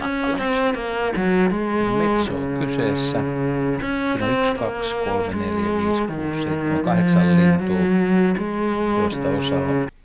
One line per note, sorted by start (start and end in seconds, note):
0.00 0.38 C#4
0.38 0.74 C4
0.74 1.12 A#3
1.16 1.50 F#3
1.50 2.26 G#3
2.28 3.80 C#3
3.81 4.19 C#4
4.19 4.55 C4
4.55 5.31 A#3
5.33 6.08 G#3
6.08 6.84 D#3
6.84 7.59 F3
7.59 8.35 F#3
8.38 9.11 G#3
9.11 9.87 C#3